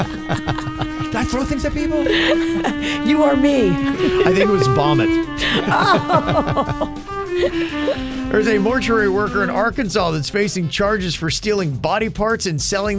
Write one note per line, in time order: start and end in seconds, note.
0.00 1.76 D#4
1.78 2.66 E4
2.67 3.52 D4
3.52 3.94 C#4
3.94 4.39 F#4
4.42 4.83 G4
4.83 5.25 E4
5.25 7.02 D4
7.07 7.27 G4
7.27 7.49 F4
7.51 7.70 E4
7.70 7.92 D4
7.92 9.24 C4
9.24 9.69 B3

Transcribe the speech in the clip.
I throw things at people? You are me. I think it was vomit. Oh. There's a mortuary worker in Arkansas that's facing charges for stealing body parts and selling